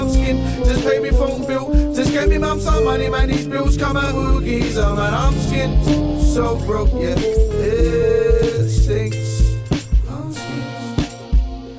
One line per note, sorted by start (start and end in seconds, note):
0.00 0.54 C4
0.58 0.82 B3
0.82 1.09 A3
1.11 1.38 B3
1.39 1.65 C#4
1.65 2.19 D4
2.19 2.73 G3
2.73 3.25 A3
3.25 5.82 D3
5.85 6.38 D4
6.38 6.92 C#4
6.92 7.19 B3
7.20 7.47 A3
7.47 7.74 G#3
7.76 7.99 E3
7.99 8.53 A3
8.55 9.63 A2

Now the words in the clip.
I'm skint. Just pay me phone bill. Just get me mum some money, man. These bills come out, ooh, geezer, man. I'm skint. So broke, yeah. It stinks. I'm skint.